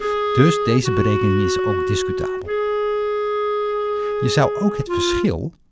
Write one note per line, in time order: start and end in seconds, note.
0.00 0.81 G#4
0.82 2.44 F#4
2.44 4.87 G#4
4.87 5.26 F4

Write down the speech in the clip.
Dus deze berekening is ook discutabel. Je zou ook het verschil,